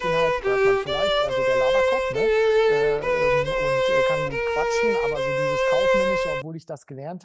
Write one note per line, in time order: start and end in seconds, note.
0.00 0.41 B4
0.43 0.86 G4
0.86 1.29 D5
1.29 2.13 C5
2.13 2.99 A4
3.02 3.44 B4
3.44 4.30 C5
4.30 5.14 A#4
5.14 6.42 C5